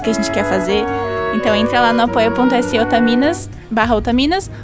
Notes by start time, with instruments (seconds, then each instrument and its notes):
0.00 bassoon C#4, clarinet E4, oboe G#4, flute E5
0.36 bassoon B3, clarinet D4
0.66 bassoon A#3, clarinet C#4, oboe C#5, flute F#5
1.02 clarinet F#4, flute E5
1.37 bassoon B3, flute D5
1.69 oboe B4
2.04 bassoon F#3, clarinet E4, oboe A#4, flute C#5
2.39 clarinet D4, flute B4
2.74 bassoon B2, oboe F#4